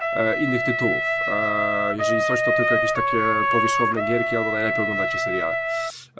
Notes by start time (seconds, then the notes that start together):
0.00 E5
1.98 D#5
2.95 C#5
3.96 E5